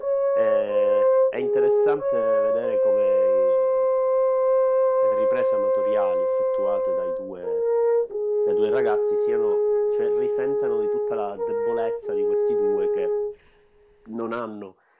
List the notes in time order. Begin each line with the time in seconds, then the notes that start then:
0.00 C#5
0.67 C5
1.33 G#4
1.98 C#5
2.62 C5
7.42 A#4
8.10 G#4
11.37 A#4
12.02 G#4